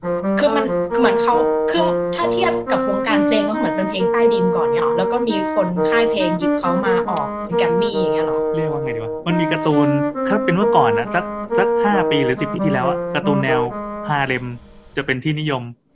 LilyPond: \new Staff \with { instrumentName = "bassoon" } { \time 4/4 \tempo 4 = 136 f8 g8 a8 f8 ais4 dis4 | f4 ais,4 c'4 d'4 | dis'4 ais2. | dis'4 dis4 dis'8 d'8 c'8 ais8 |
gis4 ais4 dis2~ | dis4 dis'4 d'4 c'4 | ais4 gis4 ais4 dis4 | gis8 g8 f4 g8 dis8 gis4 | }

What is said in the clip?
คือมันเหมือนเขาคือถ้าเทียบกับวงการเพลงก็เหมือนเป็นเพลงใต้ดินก่อนเนี่ยหรอแล้วก็มีคนค่ายเพลงหยิบเขามาออกเป็นแกมมี่อย่างเงี้ยหรอเรียกว่าไงดีวะมันมีการ์ตูนถ้าเป็นเมื่อก่อนนะสักสักห้าปีหรือสิบปีที่แล้วอะการ์ตูนแนวฮาเร็มจะเป็นที่นิยม